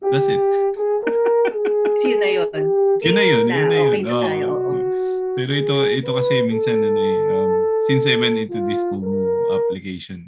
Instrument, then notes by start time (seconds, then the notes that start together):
horn
0.02 G4
0.76 G#4
1.02 A#4
1.51 G#4
2.53 G4
3.01 A#4
3.51 G#4
3.99 F#4
5.49 G#4
6.03 B4
6.50 A4
8.49 F4
9.02 A#4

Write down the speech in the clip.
that's it. So, yun na yun. Yun na Game yun, yun na yun. Okay na tayo, oo. Pero ito ito kasi minsan ano eh um, since I went into this Kumu application